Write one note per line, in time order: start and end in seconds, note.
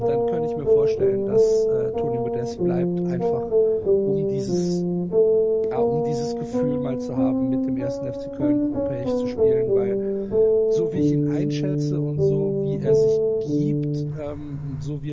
0.00 0.63 A#3
0.65 0.96 A3
0.99 1.30 G3
1.30 1.93 A3
1.93 2.57 A#3
2.59 3.19 F3
3.19 3.50 A#3
3.50 3.82 A3
3.84 4.48 G3
4.48 5.11 F3
5.11 5.74 A3
5.74 6.52 A#3
6.52 7.15 B3
7.15 7.78 C4
7.78 8.39 C#4
8.39 8.71 D4
8.74 9.05 C#4
9.05 9.36 B3
9.37 9.67 A3
9.67 10.30 G3
10.30 10.93 A3
10.94 12.17 D3
12.17 12.80 G3
12.85 13.45 A3
13.45 14.08 D3